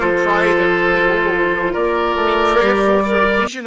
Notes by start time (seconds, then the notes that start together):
0.00 F3 F4 A4 C5
1.72 A#3 A#4 D5
2.15 A3
2.60 G3 G4
3.03 A#4 D5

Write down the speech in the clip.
and pray that we all will be prayerful for a vision